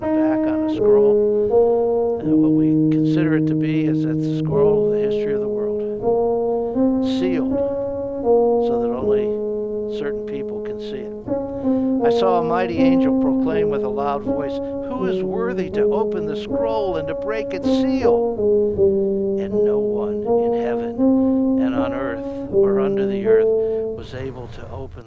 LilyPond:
\new Staff \with { instrumentName = "tuba" } { \time 4/4 \tempo 4 = 80 dis'4 gis4 ais4 dis4~ | dis2 gis2 | ais4 c'4 cis'4 ais4 | gis2. cis'8 c'8 |
ais4 c'4 gis4 cis'4 | fis4 gis4 cis'4. c'8 | ais8 gis8 g4 gis4 ais4 | c'4 cis'4 g4 a4 | }